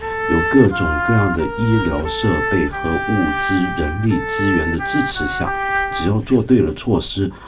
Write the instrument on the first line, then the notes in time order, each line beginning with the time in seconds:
oboe
0.00 A4
0.70 F4
1.39 A#4
2.03 A4
2.71 G4
4.09 A4
4.78 G4
5.14 F#4
5.44 G4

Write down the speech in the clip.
有各种各样的医疗设备和物资、人力资源的支持下，只要做对了措施。